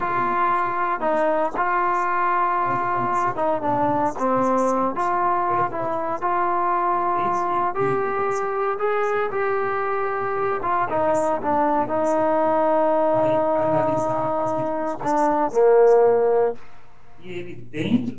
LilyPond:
\new Staff \with { instrumentName = "trombone" } { \time 4/4 \tempo 4 = 116 f'2 dis'4 f'4~ | f'2~ f'8 dis'8 d'4 | c'4. f'4. e'4 | f'2. g'4~ |
g'4 gis'4 g'2~ | g'8 f'8 dis'4 d'4 dis'4~ | dis'1~ | dis'4 d'4 ais2 | }